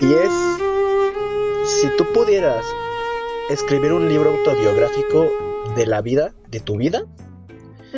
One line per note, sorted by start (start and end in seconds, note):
0.00 0.58 F4
0.58 1.13 G4
1.13 2.31 G#4
2.37 3.54 A#4
3.54 5.89 G#4